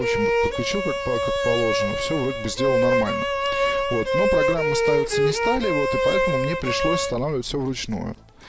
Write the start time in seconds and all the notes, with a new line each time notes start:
0.00 A#4
0.51 C#5
2.57 C5
3.05 C#5
4.04 C5
4.56 A#4
5.10 G#4
5.33 A#4
5.60 C5
6.64 C#5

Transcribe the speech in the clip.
общем, подключил как, как положено, все вроде бы сделал нормально. Вот, но программы ставиться не стали, вот, и поэтому мне пришлось устанавливать все вручную.